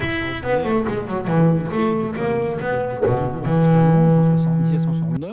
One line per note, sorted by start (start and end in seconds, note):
0.00 0.43 E4
0.43 0.64 B3
0.64 0.86 A3
0.87 1.07 G#3
1.07 1.27 F#3
1.27 1.70 E3
1.71 2.14 A3
2.16 2.59 A#3
2.60 3.03 B3
3.05 3.45 B2
3.45 5.17 E3